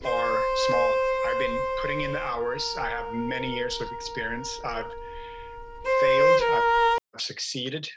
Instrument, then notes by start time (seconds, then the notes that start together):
violin
0.03 C5
2.35 A#4
5.84 C5
6.40 A#4